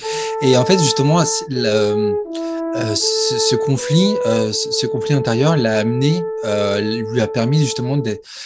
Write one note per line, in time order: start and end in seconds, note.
0.01 1.51 A4
1.52 2.24 G#4
2.24 2.99 E4
2.99 3.74 A4
3.76 4.50 B4
4.50 8.24 A4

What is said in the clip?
Et en fait, justement, ce, ce, conflit, ce conflit intérieur l'a amené, lui a permis justement de,